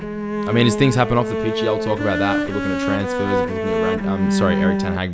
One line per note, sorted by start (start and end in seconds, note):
0.00 0.99 G#3
0.99 1.97 A3
1.97 2.47 D4
2.50 3.00 C#4
3.00 3.48 B3
3.48 3.98 A3
3.99 4.97 G3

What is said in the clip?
I mean, as things happen off the pitch, yeah, I'll talk about that. If we're looking at transfers, if we're looking at rent, um, sorry, Erik Ten Hag